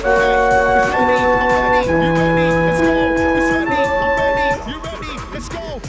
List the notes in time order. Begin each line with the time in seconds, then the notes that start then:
0.00 A#3 F#4 C#5 F#5
0.91 B3 B4 A5
1.85 E3 E4 G#5
2.77 E4
3.65 C#4 C#5 A5